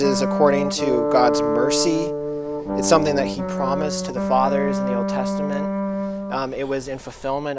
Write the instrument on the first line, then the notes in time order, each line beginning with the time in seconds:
bassoon
0.00 G3
0.75 D3
2.64 G2
3.37 F#3
4.15 G3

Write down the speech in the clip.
is according to God's mercy. It's something that he promised to the fathers in the Old Testament. Um, it was in fulfillment